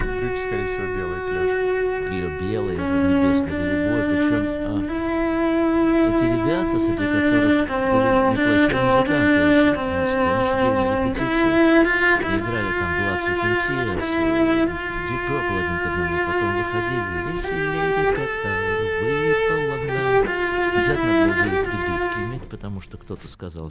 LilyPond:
\new Staff \with { instrumentName = "cello" } { \time 4/4 \tempo 4 = 86 fis'1 | cis'4 d'2 e'4~ | e'2 d'4 c'4 | d'8 c'8 d'4 c'2 |
e'4 f'8 e'16 f'2~ f'16 | e'4 f'2.~ | f'4 g'4 a'2~ | a'8 g'8 f'4 e'8 f'16 g'16 f'4 | }